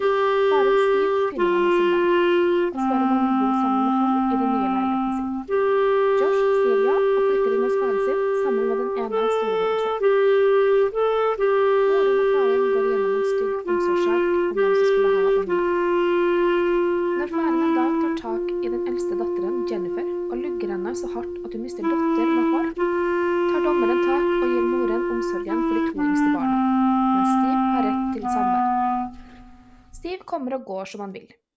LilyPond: \new Staff \with { instrumentName = "clarinet" } { \time 4/4 \tempo 4 = 66 g'4. f'4. c'4~ | c'2 g'2~ | g'2 a'4 g'4 | a'8 g'2~ g'8 f'4 |
g'4 f'2 e'4 | f'1 | e'4 f'2. | e'8 d'8 c'2 b4 | }